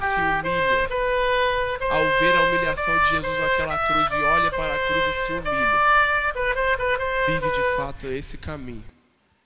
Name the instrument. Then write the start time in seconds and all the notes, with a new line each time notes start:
oboe
0.00 G4
0.43 C5
0.89 B4
1.80 C5
2.76 D5
3.22 C5
3.69 E5
4.10 D5
4.51 C5
5.44 D5
6.35 B4
6.55 C5
6.78 B4
6.98 C5
7.41 B4